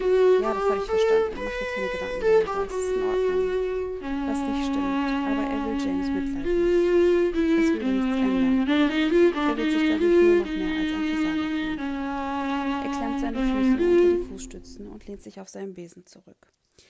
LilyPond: \new Staff \with { instrumentName = "viola" } { \time 4/4 \tempo 4 = 135 fis'4 g'4 a'4 b'4~ | b'4 a'8 g'8 fis'2~ | fis'4 cis'2.~ | cis'2~ cis'8 f'4.~ |
f'8 e'4 c'2 d'8 | dis'8 f'8 d'8 dis'4 f'4 dis'8~ | dis'2~ dis'8 cis'4.~ | cis'2 c'4 f'4 | }